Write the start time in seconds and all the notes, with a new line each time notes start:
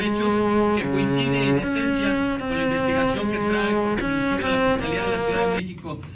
0.00 G#3
0.82 C#3
1.62 C#4
2.39 C4
3.17 G#3
4.00 C#4
4.41 C4
4.79 A#3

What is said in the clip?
hechos, que coincide en esencia con la investigación que trae por feminicidio la Fiscalía de la Ciudad de México.